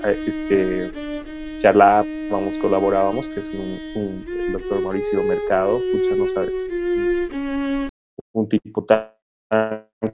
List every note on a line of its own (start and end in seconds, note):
0.00 0.91 D#4
0.94 1.24 D4
1.25 4.26 D#4
4.26 4.57 F4
4.60 4.90 F#4
4.91 5.51 G#4
5.51 6.69 F#4
6.69 7.30 F4
7.31 7.89 C#4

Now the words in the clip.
este, charlábamos, colaborábamos, que es un, el doctor Mauricio Mercado, pucha, no sabes, un, tipo tan